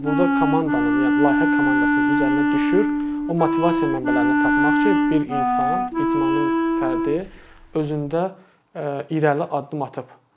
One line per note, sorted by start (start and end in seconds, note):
0.00 0.63 C#4
0.63 3.35 D4
3.35 3.99 E4
4.01 5.26 D4
5.26 5.90 B3
5.91 7.19 E4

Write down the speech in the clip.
Burada komandanın, yəni layihə komandasının üzərinə düşür o motivasiya mənbələrini tapmaq ki, bir insan, icmanın fərdi özündə ə, irəli addım atıb